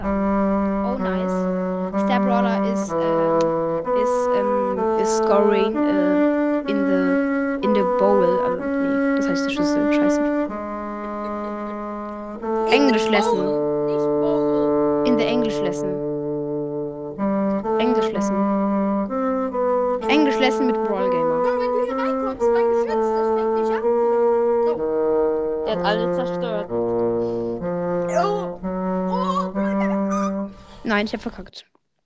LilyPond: \new Staff \with { instrumentName = "bassoon" } { \time 4/4 \tempo 4 = 63 g4 fis4 g4 e4 | b4 a4 d'4 cis'4 | b4 cis'4 d'4 gis4~ | gis4 a4 d2~ |
d2 g8 a8 g4 | c'8 b8 a4 b4 c'8 ais8 | a4 ais4 dis4 f4 | ais,4 f4 fis4 g4 | }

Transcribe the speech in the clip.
Oh, nice. Star Brawler is um is um is scoring uh, in the in the bowl. Also nee, das heißt der Schüssel. Scheiße. English lesson. Bowl, Nicht Bowl. In the English lesson. English lesson. English lesson mit Brawl Gamer. Bro, wenn du hier reinkommst, mein Geschütz, das fängt dich ab, Bruder. Oh. Der hat alle zerstört. Oh. Oh, Brawl Gamer. Nein, ich habe verkackt.